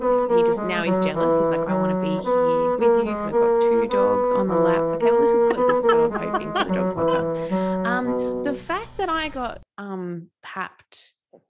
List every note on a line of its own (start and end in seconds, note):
0.00 0.28 B3
0.28 0.55 A#3
0.55 0.83 G#3
0.85 1.13 F#3
1.13 1.67 E3
1.67 2.22 F#3
2.23 2.79 B3
2.79 3.04 A#3
3.04 3.31 G#3
3.31 3.86 A#3
3.88 4.44 B3
4.47 4.99 E3
4.99 5.55 A#3
5.55 5.82 B3
5.82 6.09 A#3
6.09 6.64 G#3
6.68 6.94 F#3
6.94 7.49 E3
7.49 8.03 F#3
8.03 8.58 B2